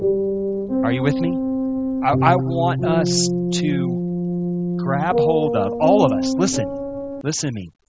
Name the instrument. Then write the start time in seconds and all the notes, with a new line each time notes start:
tuba
0.00 G3
0.69 C4
2.11 C3
2.79 F3
5.10 A#3
5.81 C4
6.53 C#4